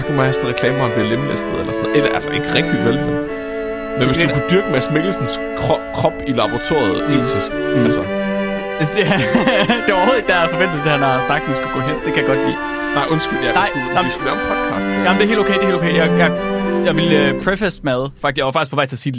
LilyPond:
<<
  \new Staff \with { instrumentName = "violin" } { \time 4/4 \tempo 4 = 110 d''2. cis''4 | fis''2 e''2~ | e''2.~ e''8. fis''16~ | fis''8. e''4 d''2~ d''16~ |
d''8. c''4 f''4 e''8 f''8 g''16~ | g''4 e''4 a''2 | g''4 a''4 g''4 f''4 | e''4 d''2 c''4 | }
  \new Staff \with { instrumentName = "viola" } { \time 4/4 a'4 b'2 a'4~ | a'1~ | a'1~ | a'8. g'4 fis'4 b'4~ b'16~ |
b'8. c''4. b'8 c''4 d''16~ | d''8. c''4 ais'16 a'4 d''4~ | d''8 c''4. d''4 b'4 | g'4 a'4 g'8 f'8 e'4 | }
  \new Staff \with { instrumentName = "cello" } { \time 4/4 fis'2 e'2 | d'2 cis'2~ | cis'2.~ cis'8. d'16~ | d'4~ d'16 cis'8 d'4 g'4~ g'16~ |
g'4.~ g'16 f'4 g'4~ g'16~ | g'2 e'4 f'4 | g'4 f'4 d'2 | c'2 b4 g4 | }
  \new Staff \with { instrumentName = "cello" } { \time 4/4 d'8 cis'8 b8 a8 gis4 a4 | d8 e8 fis8 d8 a2~ | a2.~ a8. d'16~ | d'8. a4 d4 g4 g'16~ |
g'8. f'8 dis'8 d'4 c'4 b16~ | b8. c'4~ c'16 cis'4 d'4 | e'4 f'4 b4 g4 | c'4 f4 g4 c4 | }
>>